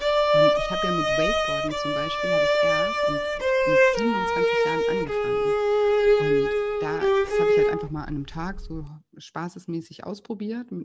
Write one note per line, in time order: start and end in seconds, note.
0.00 0.56 D5
0.56 1.68 D#5
1.71 3.39 D5
3.40 3.94 C5
3.94 5.06 A#4
5.06 6.99 G#4
6.99 7.27 G4
7.30 7.86 G#4